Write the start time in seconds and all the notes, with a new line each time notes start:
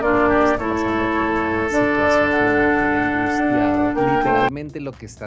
0.00 A#3 D4 F4 D5
0.29 G4
0.57 A3 E4 A4 C#5
1.69 D3 D4 D5
2.30 F#5
3.37 D4
3.94 A#3 A#4 G5
4.23 A3 C5